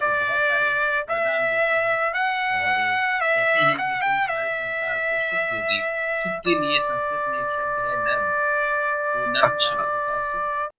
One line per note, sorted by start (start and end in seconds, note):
0.00 1.06 D5
1.08 2.13 E5
2.13 3.20 F#5
3.20 3.74 E5
3.78 4.01 F#5
4.01 4.28 G5
4.28 6.42 E5
6.45 10.70 D5